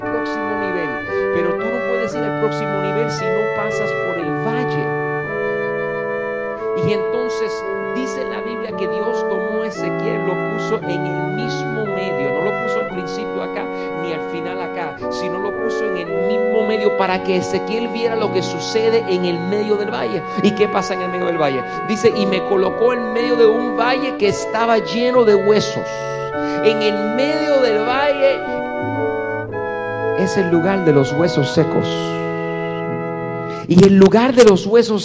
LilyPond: <<
  \new Staff \with { instrumentName = "trumpet" } { \time 4/4 \tempo 4 = 57 d''4. e''8 fis''4 e''4 | d''2~ d''16 cis''4.~ cis''16~ | cis''16 d''4 e''4 fis''4 e''8.~ | e''16 fis''2 d''4 e''8.~ |
e''16 fis''2~ fis''8. cis''4~ | cis''4 d''2 e''4~ | e''4 fis''2. | gis''4 fis''4 e''2 | }
  \new Staff \with { instrumentName = "horn" } { \time 4/4 a'4 b'8 cis''8 d''4 cis''4 | a'4 b'4~ b'16 a'4.~ a'16~ | a'4~ a'16 g'4 fis'4 b'8.~ | b'16 ais'2 fis'4 b'8.~ |
b'16 ais'2.~ ais'8.~ | ais'4 b'2 a'8 b'8 | cis''4 d''2~ d''8 cis''8 | b'1 | }
  \new Staff \with { instrumentName = "trombone" } { \time 4/4 fis'4 g'4 a'4. g'8 | fis'4 e'2.~ | e'16 a4 cis'4 d'8 cis'8 b8.~ | b16 cis'2 d'8 cis'8 b8.~ |
b16 cis'2~ cis'8. fis'4~ | fis'2. e'4 | a'2. d'4 | e'4. dis'8 gis'2 | }
  \new Staff \with { instrumentName = "tuba" } { \time 4/4 d'4 g4 d4 a4 | d4 gis4~ gis16 a4 g8.~ | g16 fis4 e4 d4 g8.~ | g16 fis2 b8 a8 g8.~ |
g16 fis2.~ fis8.~ | fis4 b8 cis'8 d'4 cis'4 | a4 d'4. cis'8 b8 a8 | gis8 a8 b4 e2 | }
>>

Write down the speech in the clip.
próximo nivel, pero tú no puedes ir al próximo nivel si no pasas por el valle. Y entonces Dice la Biblia que Dios tomó a Ezequiel, lo puso en el mismo medio, no lo puso al principio acá ni al final acá, sino lo puso en el mismo medio para que Ezequiel viera lo que sucede en el medio del valle. ¿Y qué pasa en el medio del valle? Dice, y me colocó en medio de un valle que estaba lleno de huesos. En el medio del valle es el lugar de los huesos secos. Y el lugar de los huesos